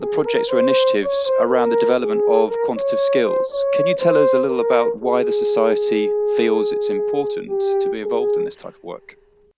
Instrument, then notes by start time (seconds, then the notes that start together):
horn
0.00 G#4
0.24 A#4
0.47 C5
1.01 C#5
1.25 C5
1.47 A#4
1.99 G#4
2.47 A#4
2.73 C#5
3.23 C5
3.50 C#5
3.97 C5
4.47 A#4
5.01 G#4
7.47 G4
8.01 G#4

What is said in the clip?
the projects or initiatives around the development of quantitative skills? Can you tell us a little about why the Society feels it's important to be involved in this type of work?